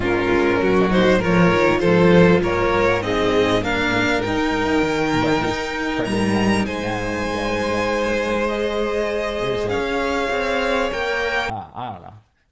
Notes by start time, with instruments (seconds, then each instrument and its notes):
0.00 cello A#3, viola C#4, violin F4 A#4
0.31 cello G#3
0.61 cello F#3, violin F#4
0.90 viola D#4, violin C5
1.18 cello F3, viola F4, violin A#4 C#5
1.53 cello D#3
1.80 cello F3, violin A4 C5
2.41 cello A#3, violin A#4 C#5
3.02 cello C4, viola D#4, violin G#4 D#5
3.61 viola A#3, cello D4, violin A#4 F5
4.21 cello D#4, viola D#4, violin G5
4.82 cello D#3
5.44 cello D#4
6.04 cello G3, violin A#5
6.65 cello G#3, violin C5 G#5
8.48 viola G#4, violin D#5
9.68 cello C#4, violin C#5 F5
10.29 cello C4
10.91 cello A#3, viola A#4, violin G5